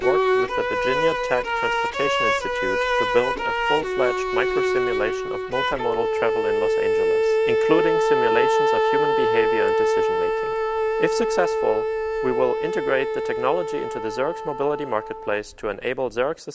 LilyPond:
\new Staff \with { instrumentName = "violin" } { \time 4/4 \tempo 4 = 125 fis'4 b'2 ais'4 | cis''4 b'2 ais'4 | fis'2.~ fis'8 b'8 | a'1~ |
a'1~ | a'1~ | a'1~ | a'1 | }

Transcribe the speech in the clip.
work with the Virginia Tech Transportation Institute to build a full fledged microsimulation of multimodal travel in Los Angeles, including simulations of human behavior and decision making. If successful, we will integrate the technology into the Xerox Mobility Marketplace to enable Xerox's